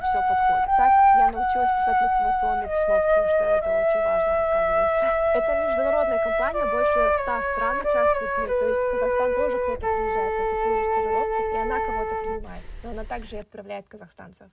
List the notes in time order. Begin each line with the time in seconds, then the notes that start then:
0.00 F#5
0.66 G5
1.34 F#5
2.64 D#5
3.60 E5
6.53 D5
7.17 C#5
7.83 D5
8.13 C#5
8.47 B4
9.82 A4